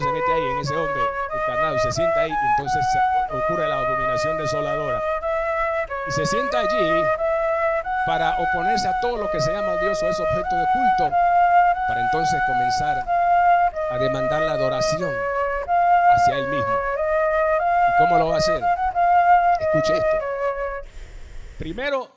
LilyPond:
\new Staff \with { instrumentName = "flute" } { \time 4/4 \tempo 4 = 92 b'4 cis''4 dis''4 e''8 gis''8 | fis''4 dis''2. | e''4 cis''4 dis''4 e''4 | fis''2 dis''2 |
fis''4 f''4 fis''2 | f''4 dis''2 cis''4 | f''4 cis''4 dis''4 f''4 | dis''8 f''16 fis''16 f''4 dis''4 cis''4 | }